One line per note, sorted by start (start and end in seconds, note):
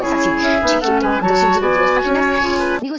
0.00 0.41 C#3
0.00 0.60 E4
0.00 0.81 G#4
0.00 0.40 C#5
0.41 0.61 C#4
0.41 0.80 E5
0.60 0.81 B3
0.60 0.80 D#4
0.80 1.02 A3
0.80 1.21 C#4
0.80 1.01 A4
0.80 1.00 F#5
1.02 1.20 G#3
1.02 1.22 B4
1.02 1.21 G#5
1.20 1.60 F#3
1.20 2.40 F#4
1.20 1.61 C#5
1.20 1.61 A5
1.61 2.01 B3
1.61 2.01 D5
1.61 2.79 G#5
2.03 2.39 C#4
2.03 2.59 C#5
2.39 2.79 C#3
2.39 2.79 F4
2.59 2.79 B4